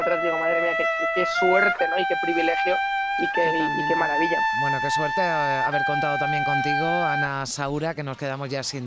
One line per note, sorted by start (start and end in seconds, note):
0.00 1.34 E5
1.34 1.74 F5
1.78 3.33 G5
3.33 5.70 A5
5.71 7.29 G5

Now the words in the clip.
atrás digo, madre mía, qué, qué suerte, ¿no? Y qué privilegio y qué, y qué, maravilla. Bueno, qué suerte eh, haber contado también contigo, Ana Saura, que nos quedamos ya sin